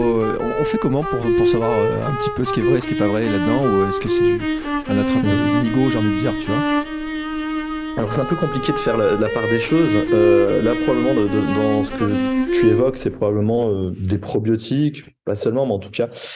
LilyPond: \new Staff \with { instrumentName = "viola" } { \time 4/4 \tempo 4 = 149 f'8 g'8 a'4. g'8 f'4 | a'4 gis'4 g'8 f'8 dis'4 | d'4 g'4 f'4 dis'8 d'8 | c'4 d'4 dis'2 |
d'4 dis'2. | gis'2. ais'4 | dis'4 f'4 dis'2 | cis'4. c'16 ais16 c'4 f'4 | }